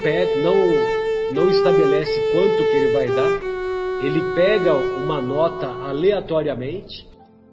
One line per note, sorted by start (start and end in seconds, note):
0.00 1.34 A4
1.34 2.02 G4
2.05 3.06 A4
3.06 3.40 G4
3.41 6.13 F#4